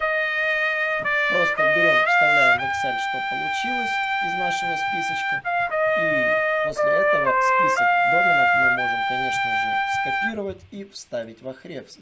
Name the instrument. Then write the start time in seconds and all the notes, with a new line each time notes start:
trumpet
0.00 D#5
1.03 D5
1.56 D#5
2.05 F5
2.58 G5
5.44 F5
5.70 D#5
6.76 D5
7.25 C5
7.75 F5
8.77 G5